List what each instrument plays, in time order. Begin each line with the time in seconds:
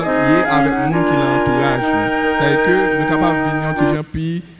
0.00 bassoon C4, clarinet D#4, oboe G#4, flute D#5
0.44 bassoon C#4, clarinet C#4, flute F5
0.69 clarinet D#4, flute F#5
0.89 bassoon D4, clarinet F4, oboe A#4, flute G#5
1.76 bassoon D#4, clarinet D#4, flute G5
2.21 bassoon D#3
3.10 bassoon D#4
3.75 bassoon D4, clarinet F4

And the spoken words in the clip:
lier avec monde qui l'entourage nous. Ça veut dire que nous capables de venir un petit gens plus